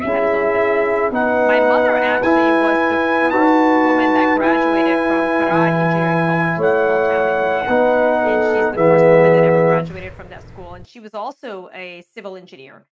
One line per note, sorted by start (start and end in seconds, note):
0.00 1.10 C#4
0.00 1.14 G#4
0.00 1.09 E5
0.06 1.11 E4
1.10 2.20 B3
1.10 2.20 D#4
1.10 6.56 B4
1.10 2.22 F#5
2.22 3.30 E4
2.22 3.32 E4
2.22 3.30 G#5
3.30 4.40 D#4
3.30 4.38 F#4
3.30 4.39 A5
4.38 7.66 E4
4.38 5.48 E4
4.38 6.60 G#5
5.48 6.57 E3
6.56 7.66 A3
6.56 7.65 C#5
6.56 8.76 F#5
7.67 8.75 B3
7.67 8.75 D#4
7.67 8.21 B4
8.23 8.73 A4
8.73 9.85 E3
8.73 9.84 B3
8.73 9.82 G#4
8.73 9.85 E5